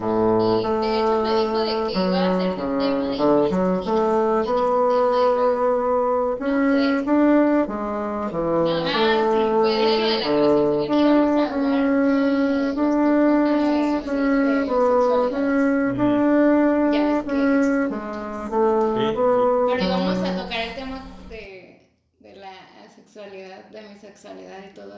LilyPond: \new Staff \with { instrumentName = "bassoon" } { \time 4/4 \tempo 4 = 94 a,4 a2 fis4 | cis4 d8 fis8 a4 b4~ | b2 cis'4 d'4 | gis4 e4 a2 |
d4 d'4 cis'2 | d'2 cis'4 b4 | cis'4 d'2 cis'4 | gis4 a4 b4 fis4 | }